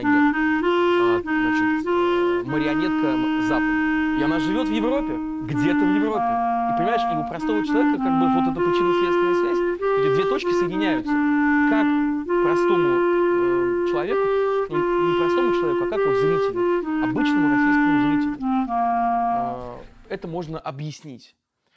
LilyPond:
\new Staff \with { instrumentName = "clarinet" } { \time 4/4 \tempo 4 = 98 d'8 dis'8 f'4 dis'4 f'4 | dis'1~ | dis'4 d'4 ais2 | dis'8 d'8 c'4 f'2 |
g'4 f'8 dis'8 d'2 | f'2. g'4 | f'2 g'4 f'8 dis'8 | d'2 c'8 ais4. | }